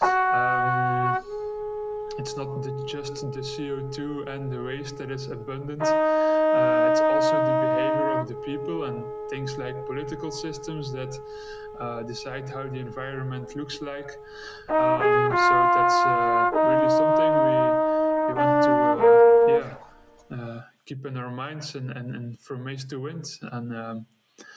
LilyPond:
\new Staff \with { instrumentName = "trombone" } { \time 4/4 \tempo 4 = 98 fis'2 gis'2~ | gis'1~ | gis'4. dis'2~ dis'8~ | dis'4. gis'2~ gis'8~ |
gis'1~ | gis'1 | dis'8 gis'8 f'2 dis'4~ | dis'2 d'4 ais4 | }